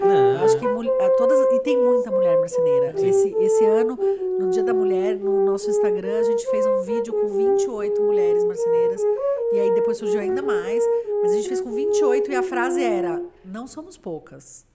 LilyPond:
\new Staff \with { instrumentName = "horn" } { \time 4/4 \tempo 4 = 144 g'4 a'8 b'8 c''2 | b'4 c''4 b'4 g'4 | a'4. g'8 fis'2~ | fis'8 g'4 gis'4 ais'4 c''8~ |
c''8 ais'8 gis'8 g'4 gis'4.~ | gis'8 ais'4 gis'8 cis''8 ais'4. | gis'8 fis'8 gis'8 ais'4 gis'4 fis'8 | gis'4. fis'8 f'2 | }